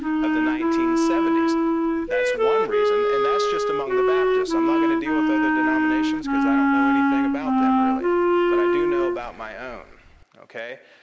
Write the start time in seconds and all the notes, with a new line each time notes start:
0.00 D#4
0.58 E4
2.07 B4
2.37 A4
2.68 G#4
3.86 F#4
4.46 E4
5.02 D#4
6.22 C#4
7.41 C4
8.00 F4